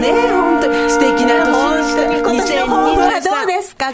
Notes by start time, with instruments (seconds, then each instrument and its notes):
0.00 bassoon A#3, clarinet D4, oboe A#4, flute F5
2.65 bassoon D#3, clarinet D#4, flute G5
2.89 clarinet D4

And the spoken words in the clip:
ね本当に素敵な年にしたい今年の抱負はどうですか？